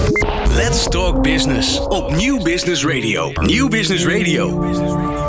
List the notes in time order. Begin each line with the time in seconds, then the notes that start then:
0.00 G#3
0.54 A#3
1.11 C4
1.70 C#4
2.81 C#3
3.37 D#3
3.95 F3